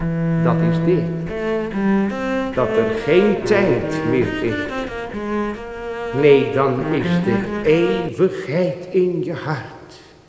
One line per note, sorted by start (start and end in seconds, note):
0.00 1.26 E3
1.28 1.71 A3
1.73 2.10 G3
2.10 2.52 C4
2.55 2.98 A3
2.99 3.41 A#3
3.41 3.80 A#2
3.80 4.22 D#3
4.25 4.46 D#4
4.48 4.69 D4
4.69 4.87 C4
4.87 5.09 A#3
5.13 5.54 G#3
5.54 6.80 A#3
6.80 7.01 D#3
7.03 7.23 F3
7.23 7.44 G3
7.44 7.66 G#3
7.67 8.09 A#3